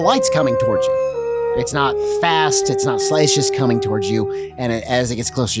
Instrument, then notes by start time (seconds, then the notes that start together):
horn
0.00 C5
1.13 A#4
1.72 G#4
2.26 G4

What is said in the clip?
light's coming towards you. It's not fast. It's not slow. It's just coming towards you. And it, as it gets closer,